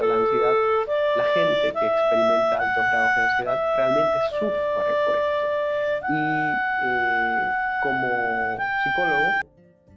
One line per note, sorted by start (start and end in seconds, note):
0.00 0.86 A4
0.86 1.72 D5
1.74 2.58 E5
2.58 3.43 F#5
3.44 4.30 E5
4.31 6.01 D5
6.01 8.57 F#5
8.57 9.42 G5